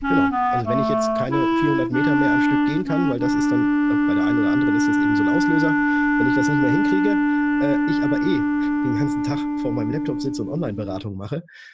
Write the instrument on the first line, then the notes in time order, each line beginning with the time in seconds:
clarinet
0.01 C#4
0.30 B3
0.64 A3
1.28 E4
1.89 D4
2.84 C#4
3.16 D4